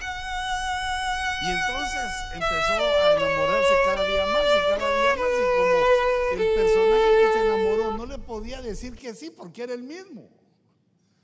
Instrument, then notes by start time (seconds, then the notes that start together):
violin
0.00 F#5
2.40 E5
2.78 D5
3.17 C#5
3.96 D5
4.79 C#5
5.16 B4
6.37 A4